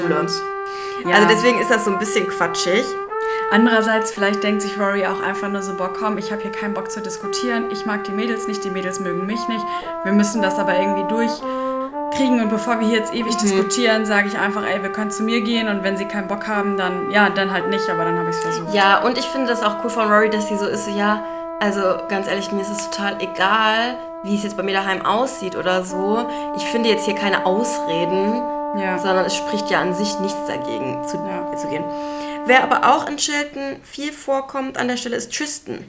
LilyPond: \new Staff \with { instrumentName = "trombone" } { \time 4/4 \tempo 4 = 58 g'4 f'4 g'4 a'4 | g'2 a'4 g'4~ | g'4 f'8 e'8 d'4 c'8 d'8 | e'8. f'16 g'2 e'4 |
g'4 a'4 dis'8 e'4 dis'8 | e'1~ | e'4 d'2.~ | d'1 | }